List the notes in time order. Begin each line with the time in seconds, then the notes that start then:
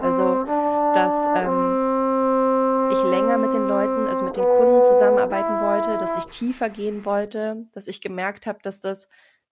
0.00 C4
0.46 D4
1.44 C4
4.34 B3
5.30 E4